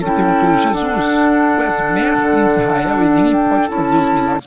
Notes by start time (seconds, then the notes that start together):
0.00 C#4 E4 A4 G5
0.72 D4 F#5
2.22 D3
2.96 D4
3.32 G5
3.67 C#4 E4 A5